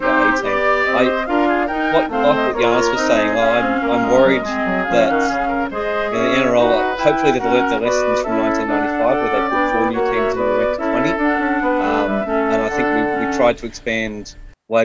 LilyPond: <<
  \new Staff \with { instrumentName = "flute" } { \time 4/4 \tempo 4 = 142 c''4 d''4 dis''4 f''4 | g''4 f''8 dis''8 cis''4 dis''4 | f''2 dis''4. f''8~ | f''4. dis''4 e''4 fis''8~ |
fis''8 g''4 fis''4 d''4 e''8~ | e''8 fis''2 g''4 fis''8 | e''8 d''4 e''4 fis''4.~ | fis''8 e''4. fis''2 | }
  \new Staff \with { instrumentName = "oboe" } { \time 4/4 g'4 d''4. c''8 ais'8 gis'8 | ais'4 c''4 ais'4. gis'8~ | gis'4 ais'4. gis'4. | fis'8 gis'8 ais'8 c''4 cis''4 b'8~ |
b'4. ais'4 b'4 a'8~ | a'4. d''2 cis''8~ | cis''8 b'4 a'2 b'8~ | b'4 a'2. | }
  \new Staff \with { instrumentName = "clarinet" } { \time 4/4 dis'4 g'2 f'4 | dis'4 c'4 f'4 dis'4 | cis'2~ cis'8 c'4 cis'8~ | cis'4. gis'2 fis'8~ |
fis'8 e'4 cis'4 fis'4 e'8~ | e'8 d'4 a'4 d'8 e'8 fis'8~ | fis'4. e'4 d'4.~ | d'4 cis'4 d'4 cis'4 | }
  \new Staff \with { instrumentName = "bassoon" } { \time 4/4 c'4 b4 c'4 d'4 | dis'4 a4 ais4 c'4 | cis'8 c'8 ais8 gis8 fis8 gis8 fis8 f8 | dis8 cis4 gis4 cis'4 dis'8~ |
dis'8 e'4 fis'4 b4 cis'8~ | cis'8 d'4. cis'8 b4 ais8~ | ais8 b4 cis'4 d'8 cis'8 b8 | a8 g8 a4 d2 | }
>>